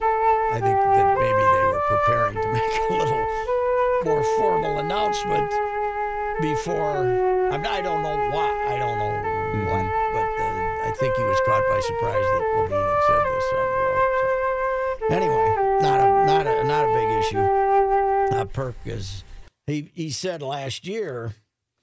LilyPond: \new Staff \with { instrumentName = "flute" } { \time 4/4 \tempo 4 = 104 a'4 g'4 c''4 d''4 | a'2 b'4 a'4 | gis'2. a'8 gis'8 | fis'4 gis'2. |
a'2. c''4~ | c''8 ais'8 c''8 a'8 d''4 c''4~ | c''2 a'4 g'4~ | g'8 a'4. g'2 | }